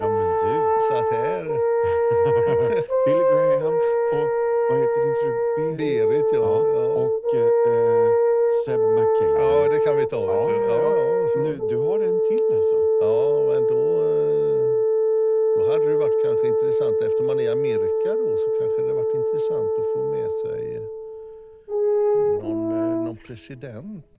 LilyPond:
\new Staff \with { instrumentName = "horn" } { \time 4/4 \tempo 4 = 83 a'2 ais'2 | c''4 ais'2. | a'2 ais'2 | a'2 ais'2 |
a'1~ | a'1~ | a'1~ | a'2 gis'4 e'4 | }